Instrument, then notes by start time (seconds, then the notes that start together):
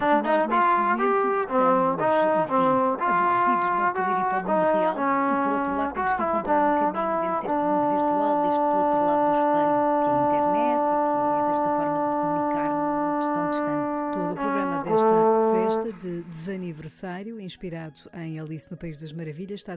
trombone
0.00 D4
0.24 D#4
0.50 F4
0.98 G4
1.48 C4
1.99 D#4
2.48 C4
2.99 F4
3.94 F#4
4.47 D#4
4.95 C#4
5.95 F#4
6.19 E4
6.46 D4
6.94 E4
7.46 D4
14.36 C#4
14.88 A3